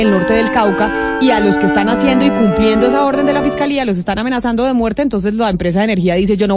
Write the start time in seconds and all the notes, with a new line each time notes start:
0.00 C4 D#4 C5 A5
0.59 C#4 E4 A#4 G5
0.90 A4
1.22 D4 F#5
1.84 G3 B4 E5
2.44 A3 C#4 A4
2.74 G4
3.08 D3 A3 F#4 D5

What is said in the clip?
el norte del Cauca y a los que están haciendo y cumpliendo esa orden de la Fiscalía los están amenazando de muerte, entonces la empresa de energía dice yo no